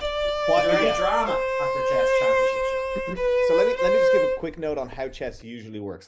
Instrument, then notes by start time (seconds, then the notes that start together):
violin
0.00 D5
1.25 C5
3.16 B4
3.76 C5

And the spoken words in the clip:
Is What, there any drama at the chess championship, Jack? So let me let me just give a quick note on how chess usually works.